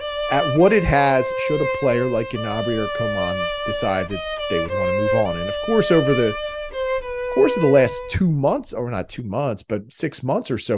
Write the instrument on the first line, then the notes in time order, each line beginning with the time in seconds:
violin
0.00 D5
0.60 C5
2.34 D5
4.10 D#5
4.38 D5
4.68 C5
5.25 D5
6.72 C5
7.01 B4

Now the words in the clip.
at what it has should a player like Gnabry or Coman decide that they would want to move on. And of course, over the course of the last two months, or not two months, but six months or so,